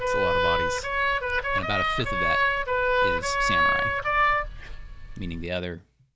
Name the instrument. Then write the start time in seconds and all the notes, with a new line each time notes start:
oboe
0.00 B4
0.82 C#5
1.21 B4
1.43 C#5
1.61 D#5
2.05 C#5
2.66 B4
3.21 C#5
4.04 D5